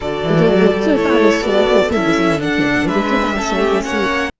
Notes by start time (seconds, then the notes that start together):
0.00 D3 F#4 A4 D5
0.23 E3
0.47 F#3
0.72 G3
0.95 A3 E4 C#5
1.41 B3 F#4 D5
1.92 C#4 E4 E5
2.39 D4 F#5
2.86 G#3 B4 E5
3.35 A3 C#4 A4
3.59 G4
3.84 A#3 C#5 F#5